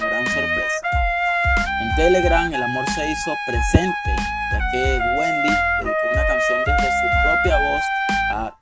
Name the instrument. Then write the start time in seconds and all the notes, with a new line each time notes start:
trumpet
0.00 D#5
0.83 F5
1.66 G5
2.52 G#5
4.59 F#5
4.99 F5
5.84 D#5
6.66 F5
7.50 G5